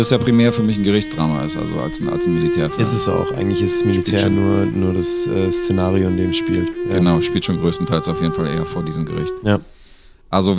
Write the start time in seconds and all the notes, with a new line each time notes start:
0.00 A#3
0.70 D#4
2.01 F4
2.68 G4
3.37 F4
4.05 E4
4.73 F4
6.06 E4
6.74 F4
7.42 G4
9.07 F#4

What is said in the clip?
das ja primär für mich ein Gerichtsdrama ist, also als ein, als ein Militärfilm. Ist es auch. Eigentlich ist Militär nur, nur das äh, Szenario, in dem es spielt. Ja. Genau, spielt schon größtenteils auf jeden Fall eher vor diesem Gericht. Ja. Also